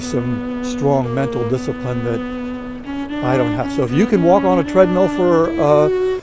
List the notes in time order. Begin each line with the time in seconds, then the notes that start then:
0.00 B3
1.03 A#3
1.55 B3
2.85 C#4
3.09 D4
3.61 C#4
3.88 B3
4.13 C#4
4.65 D4
5.43 E4
5.67 F#4